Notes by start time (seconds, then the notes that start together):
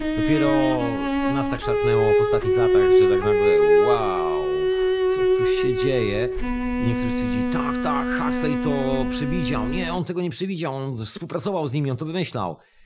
0.00 D#4
0.78 C#4
1.61 G#4
2.42 F#4
3.21 G#4
3.98 F#4
6.40 B3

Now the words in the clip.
Dopiero nas tak szarpnęło w ostatnich latach, że tak nagle, wow, co tu się dzieje? I niektórzy stwierdzili, tak, tak, Huxley to przewidział. Nie, on tego nie przewidział, on współpracował z nimi, on to wymyślał.